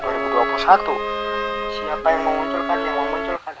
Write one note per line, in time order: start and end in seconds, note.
0.00 0.68 C#3
0.00 2.71 G#4
0.00 0.68 C#5
0.00 0.64 E5
0.64 2.02 G#3
0.64 2.03 C5
0.64 1.99 D#5
2.02 3.36 C#4
2.02 3.36 C#5
2.02 3.36 E5
2.71 3.36 A4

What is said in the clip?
2021. Siapa yang memunculkan? Yang memunculkan